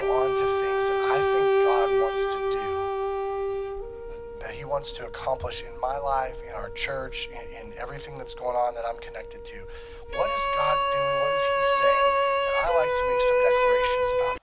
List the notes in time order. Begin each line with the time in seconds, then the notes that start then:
0.00 G4
3.80 A#4
10.13 C#5
12.66 B4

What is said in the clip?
onto things that I think God wants to do, that He wants to accomplish in my life, in our church, in, in everything that's going on that I'm connected to. What is God doing? What is He saying? And I like to make some declarations about